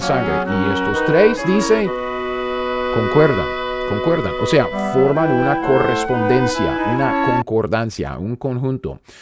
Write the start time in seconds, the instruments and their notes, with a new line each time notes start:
0.00 bassoon F#3, clarinet A#3, oboe C#4, flute F#4
0.23 clarinet B3, flute G#4
0.45 clarinet C#4, oboe F#4, flute A#4
0.90 bassoon D#3, clarinet D#4, flute B4
1.36 bassoon C#3, clarinet E4, oboe G#4, flute C#5
1.60 oboe A#4
1.82 bassoon B2, clarinet F#4, oboe B4, flute D#5
4.23 bassoon B3
4.69 bassoon G3, clarinet B3, flute E5
4.94 bassoon F#3
5.13 bassoon E3, clarinet E4, flute G5
5.60 bassoon A3, oboe C5, flute F#5
6.08 bassoon B3, clarinet D#4, oboe B4
6.52 bassoon E4, clarinet E4, flute G#5
6.76 bassoon D#4
6.97 bassoon C#4, oboe C#5, flute A5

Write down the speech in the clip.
sangre. Y estos tres, dice, concuerdan, concuerdan, o sea, forman una correspondencia, una concordancia, un conjunto.